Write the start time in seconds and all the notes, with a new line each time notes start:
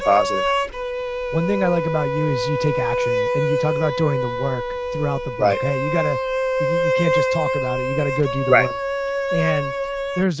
0.00 C#5
0.72 B4
5.49 C5
8.23 C#5